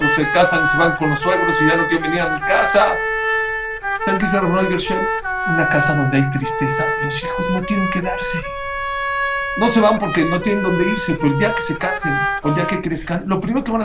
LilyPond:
\new Staff \with { instrumentName = "oboe" } { \time 4/4 \tempo 4 = 150 a'8 gis'8 fis'4. gis'8 a'4~ | a'4 g'8 fis'8 g'4 a'4~ | a'4. g'8 a'8 fis'8 b'4 | a'4 fis'2. |
a'2 b'4 cis''4 | b'4 cis''2.~ | cis''4 dis''8 cis''8 b'2 | ais'4. gis'8 g'4 dis'4 | }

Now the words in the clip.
o se casan y se van con los suegros y ya no quieren venir a mi casa. ¿Saben qué dice Rav Neugershel? Una casa donde hay tristeza, los hijos no quieren quedarse. No se van porque no tienen dónde irse, pero el día que se casen o el día que crezcan, lo primero que van a